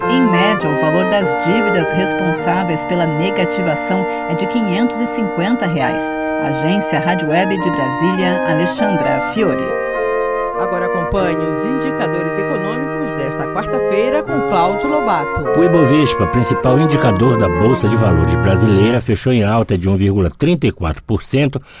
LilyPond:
<<
  \new Staff \with { instrumentName = "trumpet" } { \time 4/4 \tempo 4 = 101 c''8 d''8 dis''4 f''4 g''4 | f''1~ | f''4.~ f''16 g''2~ g''16~ | g''16 gis''8 ais''4 gis''4 g''8 f''8 dis''16~ |
dis''4.~ dis''16 d''4 dis''4~ dis''16~ | dis''1 | f''2 dis''4 cis''8 c''8 | cis''4 c''4 ais'2 | }
  \new Staff \with { instrumentName = "horn" } { \time 4/4 a'4 g'8 a'8 ais'2~ | ais'1~ | ais'1~ | ais'4.~ ais'16 c''4 d''4 c''16~ |
c''4.~ c''16 ais'2~ ais'16~ | ais'2. c''4 | gis'4. ais'8 c''4 ais'4~ | ais'4 a'4 f'2 | }
  \new Staff \with { instrumentName = "trombone" } { \time 4/4 f'4 dis'4 d'4 dis'4 | d'1~ | d'4.~ d'16 dis'2~ dis'16~ | dis'8. f'4 dis'4 d'4 g'16~ |
g'8. f'2 g'4~ g'16~ | g'2. gis'4 | cis'8 dis'8 f'4 fis'8 f'4. | fis'8 dis'8 c'8 cis'16 dis'16 cis'2 | }
  \new Staff \with { instrumentName = "tuba" } { \time 4/4 f4 c'4 ais8 gis8 g16 dis8. | ais1~ | ais4.~ ais16 dis'2~ dis'16~ | dis'8. d'4 c'4 b4 c'16~ |
c'16 ais8 a4 ais4 dis4~ dis16~ | dis2. gis4 | cis4 cis'4 a4 ais4 | dis4 f4 ais,2 | }
>>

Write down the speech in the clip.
Em média, o valor das dívidas responsáveis pela negativação é de 550 reais. Agência Rádio Web de Brasília, Alexandra Fiore. Agora acompanhe os indicadores econômicos desta quarta-feira com Cláudio Lobato. O Ibovespa, principal indicador da Bolsa de Valores brasileira, fechou em alta de 1,34%